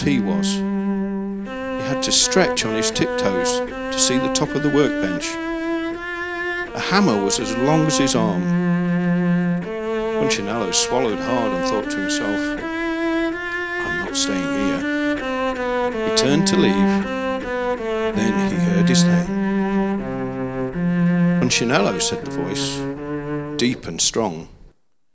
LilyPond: \new Staff \with { instrumentName = "cello" } { \time 4/4 \tempo 4 = 81 g2 c'4 b8 a8 | b4 c'4 d'4 e'4 | f'4 ais4 c'4 f4~ | f4 a4 ais4 c'4 |
d'4 e'4 f'4 cis'4 | d'8 c'8 b8 a8 g4 c'8 b8 | a8 g8 f4 g4 c4 | f4 ais4 cis4 d4 | }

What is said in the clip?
he was. He had to stretch on his tiptoes to see the top of the workbench. A hammer was as long as his arm. Punchinello swallowed hard and thought to himself, I'm not staying here. He turned to leave. Then he heard his name. Punchinello, said the voice, deep and strong.